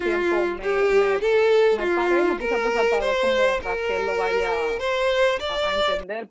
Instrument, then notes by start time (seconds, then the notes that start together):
violin
0.00 F4
0.62 G4
1.21 A4
1.78 F4
2.40 A#4
3.00 C5
3.62 A#4
4.79 C5
5.39 D5